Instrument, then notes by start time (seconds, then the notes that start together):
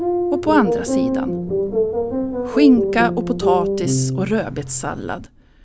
tuba
0.00 F4
0.46 G#3
0.64 A#3
0.87 C4
1.26 F3
1.49 G3
1.72 A3
1.92 A#3
2.11 C4
2.32 B3
2.52 A3
2.75 G3
2.97 F3
3.40 G3
3.83 C3